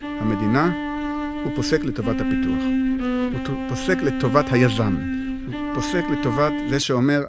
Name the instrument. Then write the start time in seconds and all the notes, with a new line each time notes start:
viola
0.01 D4
2.01 C4
2.99 B3
3.32 C4
5.52 D4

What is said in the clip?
המדינה, הוא פוסק לטובת הפיתוח. הוא פוסק לטובת היזם. הוא פוסק לטובת זה שאומר,